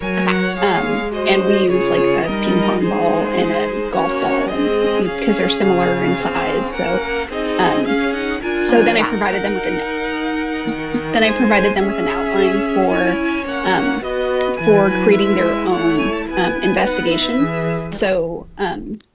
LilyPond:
<<
  \new Staff \with { instrumentName = "violin" } { \time 4/4 \tempo 4 = 107 gis''8 fis''8 f''4 dis''4 cis''4 | dis''4 c''2 cis''4 | dis''4 f''2. | fis''4 dis''4 f''8 fis''8 gis''4 |
fis''1 | gis''4 e''2 gis''4 | fis''4 dis''4 gis''4 e''4 | fis''8 gis''16 a''16 gis''4 fis''8 e''4. | }
  \new Staff \with { instrumentName = "violin" } { \time 4/4 cis''2 c''4 gis'4 | ais'4 gis'2 fis'4 | gis'1 | ais'4 gis'2 ais'4~ |
ais'1 | c''4 gis'2 cis''4~ | cis''4 b'2. | cis''4 b'2. | }
  \new Staff \with { instrumentName = "viola" } { \time 4/4 ais'4 gis'4 fis'4 f'4 | dis'2. cis'4 | gis4 cis'2.~ | cis'4 dis'4 cis'8 dis'8 f'4 |
dis'1~ | dis'4 cis'2 e'4 | cis'4 fis'4 e'2~ | e'2 dis'4 gis'4 | }
  \new Staff \with { instrumentName = "cello" } { \time 4/4 fis4 gis2 cis4 | g4 gis2 ais4 | c'4 cis'4 cis4 c'4 | ais4 c'4 cis'4 d'4 |
dis'2. dis4 | gis4 cis'2. | ais4 b4 e8 fis8 gis4 | a4 b2 e4 | }
>>